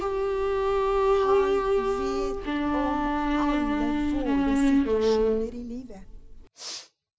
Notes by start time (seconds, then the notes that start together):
0.00 G4
2.45 D4
4.25 C#4
4.85 A3